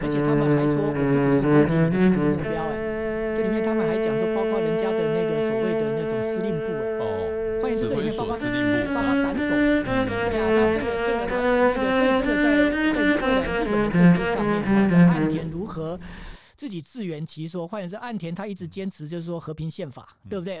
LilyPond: \new Staff \with { instrumentName = "cello" } { \time 4/4 \tempo 4 = 125 d2 cis4 d8 e8 | fis8 d8 a2.~ | a1~ | a1~ |
a4. d'4 cis'4 d'8~ | d'8 c'8 ais8 a4 ais4 b8~ | b8 c'4 d'4 dis'8 d'8 c'8 | ais8 gis8 f8 ais8 gis8 g8 f8 dis8 | }